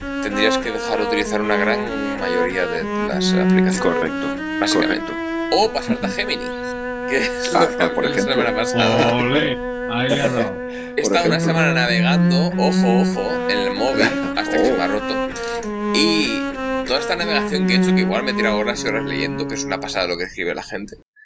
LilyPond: \new Staff \with { instrumentName = "cello" } { \time 4/4 \tempo 4 = 96 cis'8 c'8 ais4 gis4 cis'8 b8 | ais8 gis8 fis4 b8 cis'8 dis'4 | e'4 b2.~ | b1~ |
b2 e4 f4 | fis4 b4 cis'4 dis'8 cis'8 | c'8 ais8 gis4 cis'8 c'8 ais8 gis8 | fis4 gis4 cis2 | }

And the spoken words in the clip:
tendrías que dejar de utilizar una gran mayoría de las aplicaciones. Correcto. Básicamente. O pasarte a Gemini, que es ah, lo por ejemplo. la semana pasada. Ahí He estado una semana navegando, ojo, ojo, en el móvil, hasta que se me ha oh. roto. Y toda esta navegación que he hecho, que igual me he tirado horas y horas leyendo, que es una pasada lo que escribe la gente.